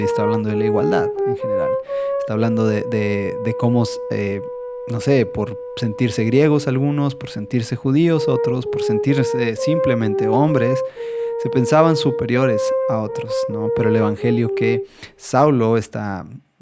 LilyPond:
\new Staff \with { instrumentName = "horn" } { \time 4/4 \tempo 4 = 129 ais'4 gis'4. g'8 c''4 | cis''4 b'2.~ | b'1~ | b'1~ |
b'4. ais'4 gis'4 ais'8~ | ais'8 c''4 g'4 c''4 ais'8~ | ais'2~ ais'8 c''4. | ais'8 c''8 ais'4. gis'8 g'4 | }